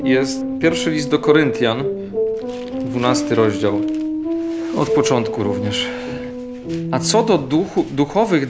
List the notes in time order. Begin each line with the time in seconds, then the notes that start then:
0.00 C4
0.61 B3
1.19 A3
1.79 G3
2.13 A3
2.41 B3
2.71 C4
3.04 D4
3.63 D#4
4.23 E4
4.85 A3
5.42 B3
6.64 E3